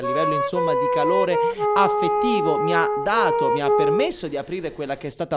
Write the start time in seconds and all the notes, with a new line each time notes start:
0.00 C#5
0.52 B4
1.28 A#4
1.54 G#4
3.11 A#4
3.60 G#4